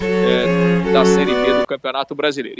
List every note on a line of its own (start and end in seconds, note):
0.00 0.42 F#3
0.00 0.44 F#4
0.00 0.39 A4
0.00 0.83 C#5
0.41 0.83 F3
0.41 1.26 C#4
0.41 0.83 G#4
0.83 1.25 F#3
0.83 1.65 F#4
0.83 1.25 A4
1.25 1.65 B3
1.25 1.65 D5